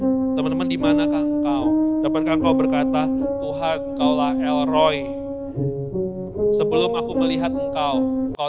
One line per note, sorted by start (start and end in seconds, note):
0.00 0.79 C4
0.80 1.59 D4
1.61 2.40 D#4
2.40 3.19 C4
3.20 3.99 C#4
3.99 4.74 C4
4.74 5.53 C#4
5.57 5.92 C#3
5.92 6.32 F#3
6.36 6.71 G#3
6.71 7.11 A#3
7.13 7.53 C4
7.53 7.91 C#4
7.91 8.31 C4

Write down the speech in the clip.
Teman-teman, di manakah engkau? Dapatkah engkau berkata, Tuhan engkaulah El Roy. Sebelum aku melihat engkau, engkau